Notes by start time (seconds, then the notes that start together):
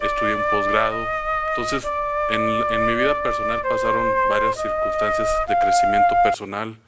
0.00 D5
0.90 D#5
1.82 D5
3.63 C5
4.55 D#5
5.46 F5